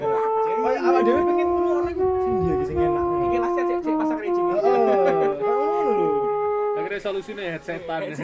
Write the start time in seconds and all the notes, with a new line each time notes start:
0.00 A4
0.76 F4
1.92 F#4
2.69 F4
3.81 D#4
4.21 F4
4.57 G4
5.37 G#4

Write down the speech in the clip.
Kayak awak dhewe pengen ngrungokno iku sing dia iki sing enak. iki cek cek pasang raging Heeh, kayak ngono-ngono lho. Akhirnya solusinya headsetan